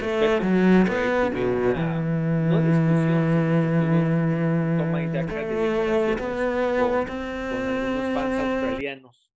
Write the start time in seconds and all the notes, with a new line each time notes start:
0.00 A3
0.42 F#3
0.87 B3
1.34 B2
1.75 E3
5.29 A3
6.18 B3
7.07 C4